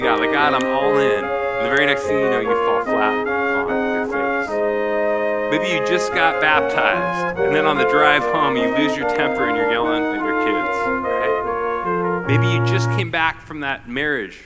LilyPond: <<
  \new Staff \with { instrumentName = "trumpet" } { \time 4/4 \tempo 4 = 147 dis''2. f''4~ | f''4 dis''4 cis''4 dis''4 | f''4 fis''4 f''4 dis''4~ | dis''2. f''4 |
fis''4 gis''4 fis''4 f''4 | d''4 dis''4 f''2 | fis''4 f''2 dis''4 | cis''4 c''8 ais'2~ ais'8 | }
  \new Staff \with { instrumentName = "horn" } { \time 4/4 ais'4 c''2 cis''4~ | cis''4 c''4 ais'4 gis'4~ | gis'2. c''4~ | c''2. cis''8 c''16 cis''16~ |
cis''4. c''8 cis''4 c''4 | ais'4. a'8 ais'2~ | ais'4 a'4 ais'4 c''4 | ais'4 a'4 f'2 | }
  \new Staff \with { instrumentName = "trombone" } { \time 4/4 g'2 gis'2~ | gis'4. fis'8 f'4 dis'4 | cis'4 dis'4 cis'4 dis'4~ | dis'2 gis'2 |
cis'8 dis'8 f'4 ais4 f'4~ | f'4 dis'4 d'8 dis'8 f'8 d'8 | dis'4 f'2.~ | f'2 cis'2 | }
  \new Staff \with { instrumentName = "tuba" } { \time 4/4 dis'4 c'4 gis4 cis'4~ | cis'4 gis4 ais4 c'4 | cis'4 c'4 cis'4 gis4~ | gis2. cis'4 |
ais4 f4 g4 a4 | ais4 c'4 ais8 c'8 d'8 ais8 | dis'2 cis'8 c'8 ais8 a8 | ais4 f4 ais,2 | }
>>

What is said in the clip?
God. Like, God, I'm all in. And the very next thing you know, you fall flat on your face. Maybe you just got baptized, and then on the drive home, you lose your temper and you're yelling at your kids, right? Maybe you just came back from that marriage